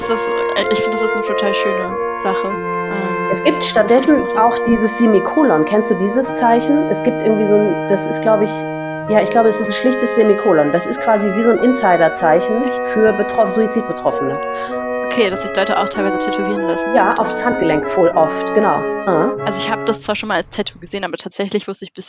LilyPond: <<
  \new Staff \with { instrumentName = "trumpet" } { \time 4/4 \tempo 4 = 96 cis''4 f''4 dis''4 cis''4 | c''2 d''2~ | d''2 g''2~ | g''2~ g''8 dis''4.~ |
dis''4. e''4 fis''4 dis''8~ | dis''2~ dis''8 cis''4 dis''8~ | dis''8 e''4 fis''4 gis''4 fis''8~ | fis''8 e''8 dis''2 e''4 | }
  \new Staff \with { instrumentName = "horn" } { \time 4/4 ais'4 c''8 ais'8 c''4 ais'4 | a'2 ais'2~ | ais'1~ | ais'2~ ais'8 c''4.~ |
c''4. cis''2 b'8~ | b'2~ b'8 cis''4 b'8~ | b'8 cis''4 b'2 a'8 | gis'4 a'4 gis'2 | }
  \new Staff \with { instrumentName = "trombone" } { \time 4/4 f'1~ | f'1~ | f'2 dis'2~ | dis'2.~ dis'8 gis'8~ |
gis'2~ gis'8 fis'4.~ | fis'1~ | fis'8 gis'4 fis'4 e'4 dis'8~ | dis'8 e'8 cis'4. c'8 cis'4 | }
  \new Staff \with { instrumentName = "tuba" } { \time 4/4 ais4 a2 ais4 | f2 ais2~ | ais2 dis2~ | dis2~ dis8 gis4.~ |
gis4. cis'4 ais4 b8~ | b2~ b8 ais4 b8~ | b8 cis'4 dis'4 e'4 b8 | c'8 cis'8 fis4 gis4 cis4 | }
>>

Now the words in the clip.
ist das, äh, ich finde, das ist eine total schöne Sache. Ähm, es gibt stattdessen auch dieses Semikolon. Kennst du dieses Zeichen? Es gibt irgendwie so ein, das ist, glaube ich, ja, ich glaube, es ist ein schlichtes Semikolon. Das ist quasi wie so ein Insider-Zeichen für Betroff Suizidbetroffene. Okay, dass sich Leute auch teilweise tätowieren lassen. Ja, aufs Handgelenk voll oft, genau. Uh. Also ich habe das zwar schon mal als Tattoo gesehen, aber tatsächlich wusste ich bis